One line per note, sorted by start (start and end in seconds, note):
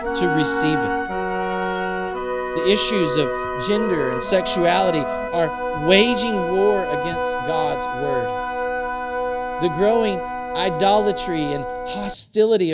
0.00 1.05 A#3
0.00 1.09 C#4
0.00 1.09 F#4
0.00 2.14 F#5
1.07 2.11 F#3
1.07 4.25 F#4
1.07 2.14 A#4
2.11 3.69 B3
2.11 12.14 B4
2.11 4.25 D#5
3.73 4.22 A#3
4.22 5.27 G#3
4.22 5.31 B3
4.22 5.30 E5
5.30 12.14 B3
5.30 12.14 D#4
5.30 12.14 F#5